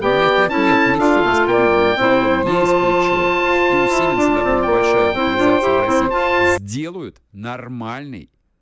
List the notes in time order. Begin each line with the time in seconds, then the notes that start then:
0.00 B3 G4 D5 G5
0.48 C#4 E4 A4 A5
0.98 D4 F4 F5
1.24 A3
1.47 A#3 D5 G5
1.95 C4 E4 C5
2.43 F3 F4 A5
3.43 F4
3.89 E4
4.16 D4 D5
4.44 C4
4.62 A#3 G5
5.13 C4 E4 C5
5.36 D4 F4
5.60 E4 G4
5.83 C4 E4
6.10 F4 A5